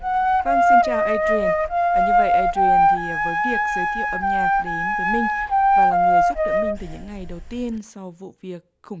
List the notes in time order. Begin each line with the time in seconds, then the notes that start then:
0.00 F#5
0.44 F5
0.82 D#5
1.69 F5
2.54 G5
2.96 G#5
4.21 G5
4.64 G#5
5.49 G5
5.91 F5
6.35 D#5